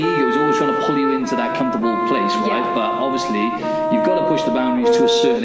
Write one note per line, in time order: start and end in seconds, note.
0.01 1.21 A4
1.22 1.81 E4
1.81 3.61 F4
3.61 4.80 D#4
4.80 5.38 A#3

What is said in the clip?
ego is always trying to pull you into that comfortable place, right? Yeah. But obviously, you've got to push the boundaries to a certain